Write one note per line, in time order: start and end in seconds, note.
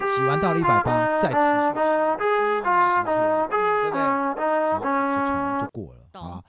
0.00 0.63 G4
0.63 0.84 F4
0.87 1.30 D#4
1.31 1.75 D4
1.75 2.19 D#4
2.19 2.63 G#4
2.64 3.05 F4
3.05 3.49 D#4
3.51 3.92 G#4
3.92 4.36 C#4
4.37 4.81 D#4
4.83 5.69 C#4